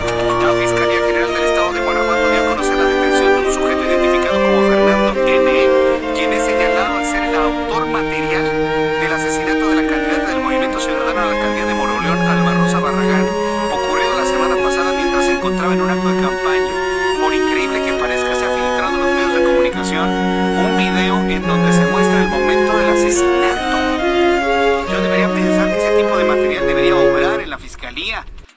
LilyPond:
<<
  \new Staff \with { instrumentName = "violin" } { \time 4/4 \tempo 4 = 70 d''4. dis''8 f''4 g''4 | dis''4 d''4 c''4 f''4~ | f''4 g''2.~ | g''4 gis''2 ais''4~ |
ais''4 gis''4 ais''2~ | ais''4 gis''2 fis''4~ | fis''4 gis''2 fis''4 | f''4 dis''2 cis''4 | }
  \new Staff \with { instrumentName = "violin" } { \time 4/4 ais'2 c''4 g'4~ | g'8 c''4 b'8 g'4 c''4 | ais'1 | c''2 cis''2~ |
cis''1 | dis''2 cis''8 b'8 ais'4~ | ais'4 cis''4 c''4 cis''8 dis''8~ | dis''8 cis''4. c''4 gis'4 | }
  \new Staff \with { instrumentName = "viola" } { \time 4/4 f'2~ f'8 dis'8 d'4 | dis'8 f'8 g'4 dis'2 | d'4 dis'2.~ | dis'2 gis'2 |
fis'4. f'8 fis'2~ | fis'2 f'4 cis'4~ | cis'4 gis'4 fis'8 f'4 dis'8 | f'8 gis'8 ais'8 dis'8 gis'8 fis'8 f'4 | }
  \new Staff \with { instrumentName = "cello" } { \time 4/4 ais,4 ais4 a4 b4 | c'4 g4 c'8 ais8 a4 | ais4 dis2 dis'8 d'8 | c'8 ais8 gis4 f4 fis8 gis8 |
ais8 c'8 cis'4 fis4 fis'8 f'8 | dis'8 cis'8 b4 cis'4 fis4~ | fis4 f8 fis8 gis4 ais8 c'8 | cis'4 fis4 gis4 cis4 | }
>>